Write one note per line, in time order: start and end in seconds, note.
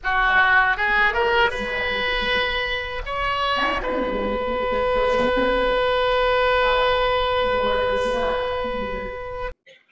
0.03 0.76 F#4
0.76 1.13 G#4
1.13 1.50 A#4
1.50 3.02 B4
3.05 3.81 C#5
3.82 9.51 B4